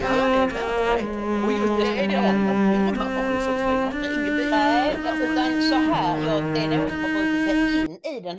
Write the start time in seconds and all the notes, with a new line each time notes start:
0.00 C4
0.50 A#3
0.99 G#3
1.96 G3
2.95 C4
3.91 D4
4.94 D#4
5.92 D#3
6.88 D#4